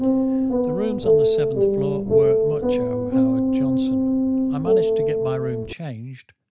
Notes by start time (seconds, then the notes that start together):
0.00 C4
0.50 B3
1.04 A3
1.55 G3
2.09 A3
2.61 B3
3.11 C4
4.64 A3